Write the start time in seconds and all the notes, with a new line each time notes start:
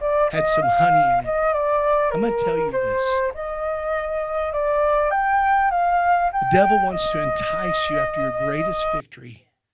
0.00 D5
0.32 D#5
0.62 F5
1.24 D#5
1.53 D5
2.10 A#4
2.72 C5
3.34 D#5
4.52 D5
5.10 G5
5.70 F5
6.32 G5
6.91 D#5